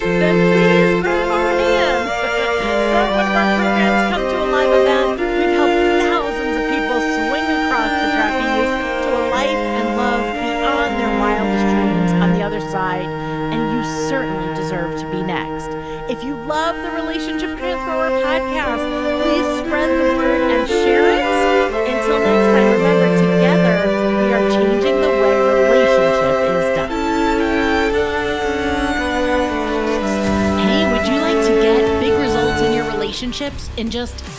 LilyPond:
<<
  \new Staff \with { instrumentName = "violin" } { \time 4/4 \tempo 4 = 58 c''4 f''2 g''8 f''8 | dis''4 f''4 g''2~ | g''4 f''2. | g''1~ |
g''1 | f''4 e''4 d''2 | e''2 a''8 g''8 fis''4~ | fis''4 e''2 fis''4 | }
  \new Staff \with { instrumentName = "violin" } { \time 4/4 a'4 c''4 d''2 | c''4 ais'2. | c''2 ais'2~ | ais'1~ |
ais'4 c''4 d''4 c''8 b'8 | a'8 b'8 c''2 b'4 | c''2 a'2 | b'2 a'2 | }
  \new Staff \with { instrumentName = "viola" } { \time 4/4 f'2 ais'4 b'4 | g'4 f'4 dis'2~ | dis'2 d'8 c'8 d'4 | dis'1~ |
dis'2 d'4 e'4 | f'8 g'8 a'2 g'4~ | g'2 e'4 d'4~ | d'2 cis'4 a4 | }
  \new Staff \with { instrumentName = "cello" } { \time 4/4 f4 a4 ais8 gis8 g4 | c'4 d'4 dis'4. d'8 | c'8 ais8 gis4 ais8 gis8 g8 f8 | dis1 |
dis'4 c'4 b4 c'4 | d'4 a8 g8 f4 g4 | c'2 cis'4 d'8 cis'8 | b8 a8 g4 a4 d4 | }
>>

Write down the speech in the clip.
then please grab our hand. Start one of our programs, come to a live event. We've helped thousands of people swing across the trapeze to a life and love beyond their wildest dreams on the other side, and you certainly deserve to be next. If you love the Relationship Transformer podcast, please spread the word and share it. Until next time, remember, together we are changing the way relationship is done. Hey, would you like to get big results in your relationships in just